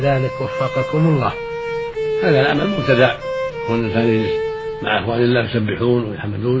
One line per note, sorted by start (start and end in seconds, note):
0.00 1.26 C5
1.29 1.92 A#4
1.94 2.54 A4
2.54 3.18 D5
3.20 3.51 C5
3.51 3.82 A#4
3.82 5.09 A4